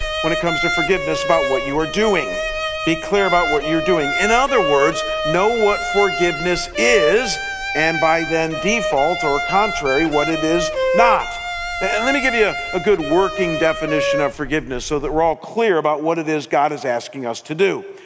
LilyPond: \new Staff \with { instrumentName = "violin" } { \time 4/4 \tempo 4 = 134 dis''4 f''4 cis''2 | dis''2. f''4 | dis''4 f''4 cis''4 dis''4 | f''2. d''4 |
g''2. dis''4 | f''2 g''8 f''8 dis''4 | c''4 f''2.~ | f''4 dis''2 cis''4 | }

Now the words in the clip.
when it comes to forgiveness about what you are doing. Be clear about what you're doing. In other words, know what forgiveness is, and by then default or contrary, what it is not. And let me give you a, a, good working definition of forgiveness so that we're all clear about what it is God is asking us to do.